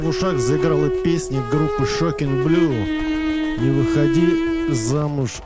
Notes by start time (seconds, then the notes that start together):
0.01 F#4
1.33 G#4
2.26 F#4
2.47 E4
2.70 D#4
3.58 E4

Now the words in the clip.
в ушах заиграла песня группы Shocking Blue «Не выходи замуж